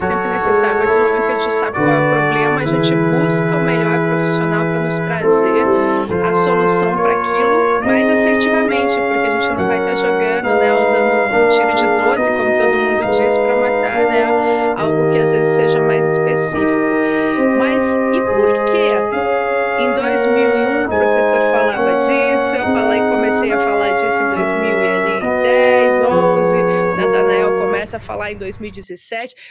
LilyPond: <<
  \new Staff \with { instrumentName = "trumpet" } { \time 4/4 \tempo 4 = 69 cis''2 d''4 b'4~ | b'2 a'4 c''4 | cis''4 dis''4 f''4 fis''4 | f''2 dis''4 f''4~ |
f''4 dis''2.~ | dis''2 f''4 fis''4 | gis''4 fis''2 f''4 | e''4 dis''4 cis''2 | }
  \new Staff \with { instrumentName = "horn" } { \time 4/4 a'2 b'8 a'8 gis'4~ | gis'2 e'4 a'4 | ais'4 gis'2 ais'4 | b'4 ais'8 gis'8 fis'4 b'4 |
ais'4 g'2 ais'4 | c''2 cis''2 | c''4 cis''4 gis'2 | ais'4 fis'4 gis'4 fis'4 | }
  \new Staff \with { instrumentName = "trombone" } { \time 4/4 fis'4 e'4 fis'4 e'4~ | e'2 c'4 f'4~ | f'4 dis'4 cis'2 | dis'4 d'4 dis'2 |
d'4 ais2 g'4~ | g'4 gis'2 ais'4 | dis'4 cis'4 dis'4 cis'4~ | cis'4 b2 ais4 | }
  \new Staff \with { instrumentName = "tuba" } { \time 4/4 fis8 gis8 a4 d4 e4~ | e2 a8 g8 f4 | ais4 c'4 cis'4 fis4 | gis4 ais4 b8 ais8 gis4 |
ais4 dis2 dis'4 | c'4 gis4 cis'4 ais4 | gis4 ais4 c'4 cis'4 | fis4 b4 f4 fis4 | }
>>